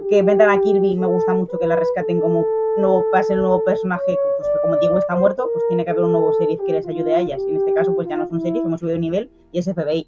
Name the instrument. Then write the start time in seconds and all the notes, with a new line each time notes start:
horn
0.00 G4
0.96 A4
1.48 B4
1.96 A4
3.92 C#5
4.41 D5
5.10 C5
5.37 A#4
5.86 A4
6.58 G4
6.83 F4
7.33 G4
8.04 F4
8.29 E4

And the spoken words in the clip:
Que vendan a Kirby me gusta mucho que la rescaten como nuevo pase el nuevo personaje. Pues como Diego está muerto, pues tiene que haber un nuevo sheriff que les ayude a ellas. Y en este caso, pues ya no es un sheriff, hemos subido de nivel y es FBI.